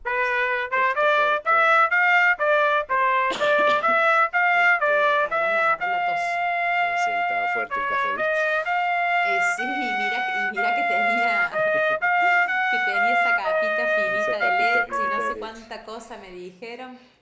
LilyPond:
\new Staff \with { instrumentName = "trumpet" } { \time 4/4 \tempo 4 = 125 b'4. c''8 d''4 e''4 | f''4 d''4 c''4 d''4 | e''4 f''4 d''4 e''4 | f''1 |
cis''4 dis''4 f''2 | fis''2 f''2 | dis''4 f''4 fis''4 f''4 | dis''2 f''4 cis''4 | }